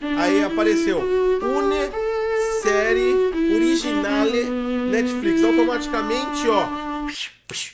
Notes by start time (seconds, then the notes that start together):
0.01 D4
0.48 E4
0.96 F#4
1.40 G4
1.92 A4
2.63 G4
2.84 F#4
3.33 E4
3.83 D4
4.05 C#4
4.28 B3
5.23 E4
5.70 D4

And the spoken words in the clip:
Aí apareceu Une Série Originale Netflix. Automaticamente, ó.